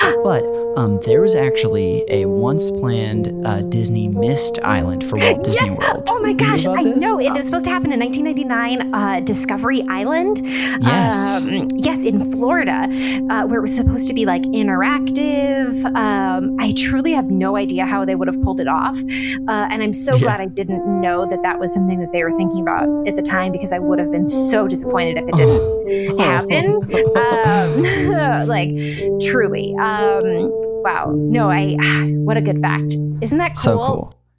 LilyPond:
\new Staff \with { instrumentName = "tuba" } { \time 4/4 \tempo 4 = 58 ais4 a4 g4 f4 | ais8 c'8 cis'4 c'2~ | c'1~ | c'1~ |
c'1 | f'4. e'8 d'8 cis'8 d'8 c'8 | b8 a8 g4 a4 d4 | g4 a4 d2 | }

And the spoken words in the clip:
but um, there was actually a once planned uh, Disney Myst Island for Walt Disney yes. World. Oh my gosh, I this? know. It was supposed to happen in 1999, uh, Discovery Island. Yes. Um, yes, in Florida, uh, where it was supposed to be like interactive. Um, I truly have no idea how they would have pulled it off. Uh, and I'm so Yeah. glad I didn't know that that was something that they were thinking about at the time because I would have been so disappointed if it didn't happen. um, like truly. Wow. No, I, what a good fact. Isn't that cool? So cool.